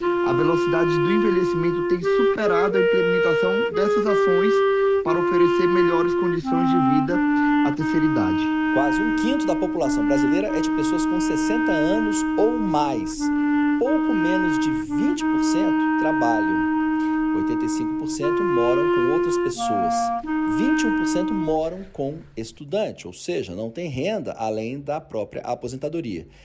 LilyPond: \new Staff \with { instrumentName = "clarinet" } { \time 4/4 \tempo 4 = 89 f'2. g'8 gis'8 | ais'4. gis'8 g'4. f'8~ | f'4. c'4 d'4 dis'8~ | dis'2~ dis'8 d'4 dis'8~ |
dis'2.~ dis'8 d'8~ | d'8 dis'4. d'8 dis'4.~ | dis'2. f'4~ | f'4 ais4 dis'2 | }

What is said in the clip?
a velocidade do envelhecimento tem superado a implementação dessas ações para oferecer melhores condições de vida à terceira idade. Quase um quinto da população brasileira é de pessoas com 60 anos ou mais. Pouco menos de 20% trabalham. 85% moram com outras pessoas. 21% moram com estudante, ou seja, não tem renda além da própria aposentadoria.